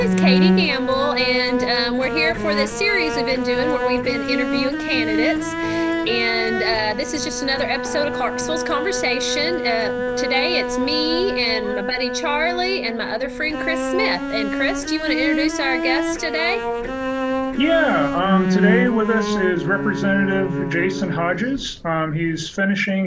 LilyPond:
\new Staff \with { instrumentName = "cello" } { \time 4/4 \tempo 4 = 89 fis4 b2 ais8 gis8 | ais4 b4 cis'4 dis'4 | e'4 fis'4 b2~ | b1~ |
b1 | c'4 cis'4 dis'4 e'4 | ais4 c'4 cis'4 fis4 | gis4 cis2. | }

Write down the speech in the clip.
is Katie Gamble, and um, we're here for this series we've been doing where we've been interviewing candidates. And uh, this is just another episode of Clarksville's Conversation. Uh, today it's me and my buddy Charlie and my other friend Chris Smith. And Chris, do you want to introduce our guest today? Yeah, um, today with us is Representative Jason Hodges. Um, he's finishing